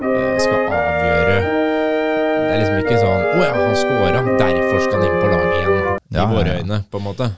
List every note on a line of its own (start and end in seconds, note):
0.00 0.71 C4
0.00 0.36 G4
0.00 0.69 C5
0.00 0.71 D#5
0.36 0.71 G#4
0.69 1.42 A#3
0.69 3.19 A#4
0.69 1.39 D5
0.69 1.40 F5
1.40 2.84 D#4
1.40 2.84 D#5
1.40 2.81 G5
2.84 3.52 A#3
2.84 4.24 D5
2.84 3.53 F5
3.19 3.54 G#4
3.52 4.22 B3
3.52 4.95 G4
3.52 4.24 G5
4.24 4.94 C4
4.24 5.64 C5
4.24 4.93 D#5
4.93 5.63 F3
4.93 5.63 G#4
4.93 5.98 D5
5.63 5.98 G3
5.63 5.81 G4
5.63 5.98 B4
5.83 5.98 F4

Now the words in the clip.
skal avgjøre Det er liksom ikke sånn 'Å ja, han scora, derfor skal han inn på laget igjen', Ja, i våre øyne, på en måte.